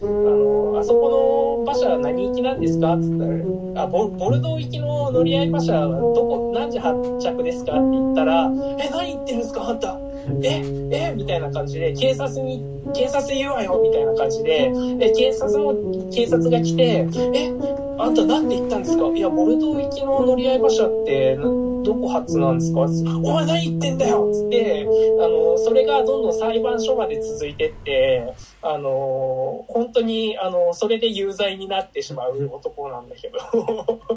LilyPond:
\new Staff \with { instrumentName = "tuba" } { \time 4/4 \tempo 4 = 70 gis4 ais4 b4 e4 | fis4 b,4 e4 ais4 | b4 c'4 cis'2 | cis2. cis'4 |
a4 b8 a8 gis8 fis8 e4 | b8 cis'8 dis'8 b8 e'8 dis'8 cis'8 b8 | a4 b4 e2 | gis4 a2. | }